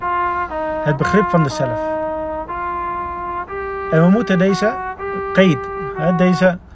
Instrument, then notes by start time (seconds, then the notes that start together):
trombone
0.00 F4
0.49 D#4
1.00 F4
1.50 D#4
2.47 F4
3.48 G4
4.47 F#4
4.98 G4
5.95 F#4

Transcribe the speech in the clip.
het begrip van de Salaf. En we moeten deze qaid, deze